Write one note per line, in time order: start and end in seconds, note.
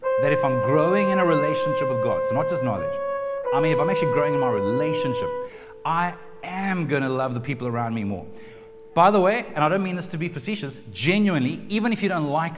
0.02 2.75 C5
2.75 3.44 C#5
3.45 5.50 B4
5.50 12.40 A4